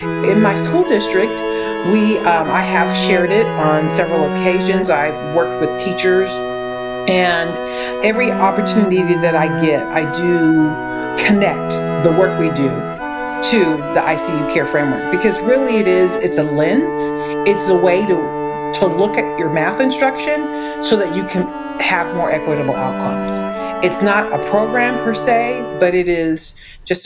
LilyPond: <<
  \new Staff \with { instrumentName = "clarinet" } { \time 4/4 \tempo 4 = 74 b'4 cis''2 dis''4 | cis''2 dis''2~ | dis''2 e''4 g''4 | fis''2 e''2 |
fis''4 e''4 fis''4 e''4 | fis''1~ | fis''1 | e''2 d''2 | }
  \new Staff \with { instrumentName = "violin" } { \time 4/4 gis'4 a'2 b'4~ | b'4 ais'4 b'2~ | b'1~ | b'4. a'8 gis'2 |
b'4. a'2~ a'8~ | a'1~ | a'2. b'4~ | b'4 a'2. | }
  \new Staff \with { instrumentName = "saxophone" } { \time 4/4 e'2. fis'4 | gis'4 fis'2.~ | fis'2 b4 e'4~ | e'4 dis'4 b2 |
d'4 e'4. d'4 cis'8 | d'1~ | d'1~ | d'4 cis'4 fis'2 | }
  \new Staff \with { instrumentName = "cello" } { \time 4/4 e4 a4 gis4 fis4 | e4 fis4 b,2~ | b,4 b4 g8 fis8 e4 | b4 b,4 e2 |
b4 cis'4 d'4 a4 | d1~ | d4 d'4. cis'8 b8 a8 | g4 a4 d2 | }
>>